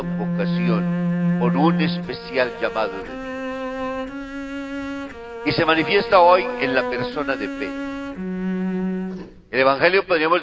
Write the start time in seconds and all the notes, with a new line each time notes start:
0.00 F3
2.04 A#3
3.07 C4
4.08 C#4
5.10 A#3
6.12 B3
7.12 C#4
8.16 F#3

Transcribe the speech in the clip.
vocación, por un especial llamado de Dios. Y se manifiesta hoy en la persona de Pedro. El Evangelio podríamos